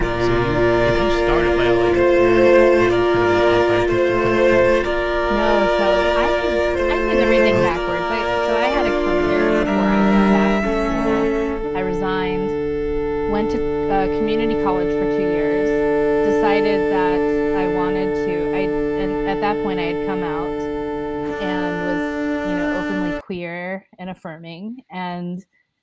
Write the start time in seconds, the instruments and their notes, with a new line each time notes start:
0.00 cello A#2, viola F4, violin A#4 D5
0.96 cello A#3
1.94 cello A3, violin C5
2.89 cello A#3, violin A#4 D5
3.87 cello A3, violin C5
4.83 cello A#3, violin A#4 D5
6.74 cello A3, violin C5
7.71 cello A#3, violin A#4 D5
8.71 viola D4, violin F4
9.21 cello A3
9.65 cello G3, violin A#4 E5
10.63 cello A3, viola C#4, violin A4
11.59 cello D3, viola D4, violin F#5
21.29 cello D4